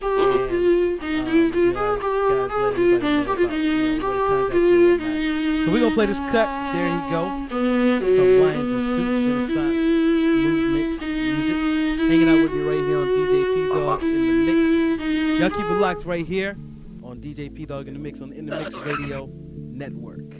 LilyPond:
\new Staff \with { instrumentName = "viola" } { \time 4/4 \tempo 4 = 120 g'4 f'4 dis'8 e'8 f'8 gis'8 | g'4 gis'8 f'8 d'8 g'16 f'16 dis'4 | g'4 f'4 dis'2 | cis'2. b4 |
fis4 b2 e'4~ | e'2 dis'2 | e'4 fis'2. | e'2 dis'4 gis'4 | }